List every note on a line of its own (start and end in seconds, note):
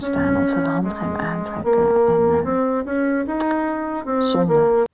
0.00 0.81 C#4
0.83 1.63 G#3
1.63 2.43 A#3
2.43 2.84 C4
2.85 3.25 C#4
3.26 4.05 D#4
4.05 4.46 C4
4.47 4.86 A#3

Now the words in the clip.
staan of de handrem aantrekken. En uh, zonde.